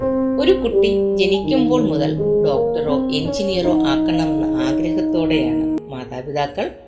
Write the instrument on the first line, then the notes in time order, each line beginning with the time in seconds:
tuba
0.00 C4
0.71 G3
1.43 D#3
2.18 G#3
2.54 A#3
2.87 C4
3.24 C#4
3.63 D#4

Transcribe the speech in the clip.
ഒരു കുട്ടി ജനിക്കുമ്പോൾ മുതൽ ഡോക്ടറോ എഞ്ചിനീയറോ ആക്കണമെന്ന ആഗ്രഹത്തോടെയാണ് മാതാപിതാക്കൾ